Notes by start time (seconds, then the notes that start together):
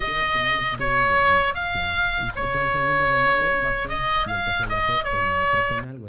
0.00 D#5
0.79 C#5
1.54 F5
2.36 C#5
3.88 D#5
4.27 F5
4.69 D#5
5.03 C#5